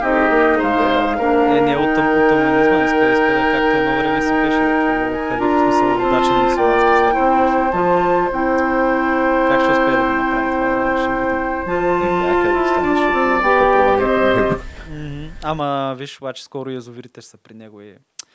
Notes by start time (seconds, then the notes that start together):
0.00 C4 D#4 G4 D#5
0.29 A#3
0.58 G#3 C5 F5
1.18 A#3 D4 A#4
1.75 D#3 D#4 G5
4.24 D#4
5.12 G#5
5.38 D4 F4 A#5
5.97 C4 C5 A5
6.56 A#3 D5 G5
7.11 E4 C5
7.18 C4
7.71 F3 F4 A5
8.31 C4 E4 G5
11.65 F3 F4 A5
12.24 F4
12.53 E4
12.82 D4 D5
13.13 C4
13.41 B3 G4 G5
13.98 C4 C5 D#5